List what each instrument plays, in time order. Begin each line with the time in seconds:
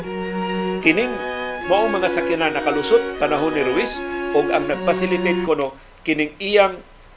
0.00 cello F#3, viola F#4, violin A#4
0.06 violin A#5
0.80 cello B3, violin D#5 G#5
1.59 cello C#4, viola F4, violin C#5
2.00 violin B4
2.36 cello D#4, viola F#4, violin A#4 F#5
2.78 cello C#4
3.13 cello B3, violin D#5 G#5
3.92 cello C#4, viola F4, violin C#5
4.70 cello F#3, viola F#4, violin A#5
5.09 viola F4